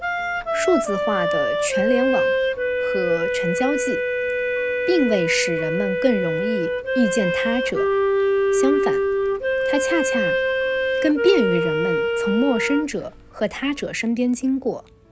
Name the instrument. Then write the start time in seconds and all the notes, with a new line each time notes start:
clarinet
0.00 F5
0.44 E5
0.85 D5
1.69 C5
2.56 B4
6.84 C5
7.73 G4
9.40 C5
11.15 A#4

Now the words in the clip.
数字化的全联网和全交际，并未使人们更容易遇见他者，相反，它恰恰更便于人们从陌生者和他者身边经过，